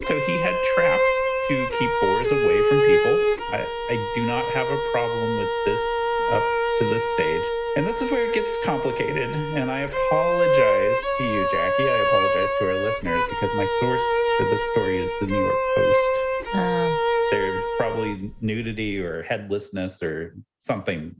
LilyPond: \new Staff \with { instrumentName = "violin" } { \time 4/4 \tempo 4 = 106 c''2. ais'4 | gis'2 ais'2~ | ais'1~ | ais'1~ |
ais'4. c''2 cis''8~ | cis''2. b'8 ais'8~ | ais'2. c''4~ | c''4 ais'2. | }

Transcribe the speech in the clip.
So he had traps to keep boars away from people. I, I do not have a problem with this up to this stage. And this is where it gets complicated. And I apologize to you, Jackie. I apologize to our listeners because my source for this story is the New York Post. Uh, There's probably nudity or headlessness or something.